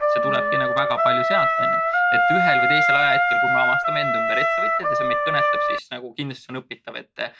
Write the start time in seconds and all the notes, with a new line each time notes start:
0.00 D5
0.96 E5
1.92 F5
3.84 E5
4.83 D5